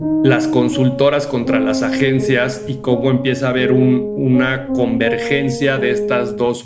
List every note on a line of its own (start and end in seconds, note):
0.00 0.70 D#4
0.70 1.42 C#4
1.44 2.16 C4
2.16 2.88 G#3
2.88 3.56 C#4
3.56 4.28 G#3
4.32 4.67 C#4
4.67 5.03 C4
5.03 5.74 A#3
5.74 6.45 G#3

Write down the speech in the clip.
las consultoras contra las agencias y cómo empieza a haber una convergencia de estos dos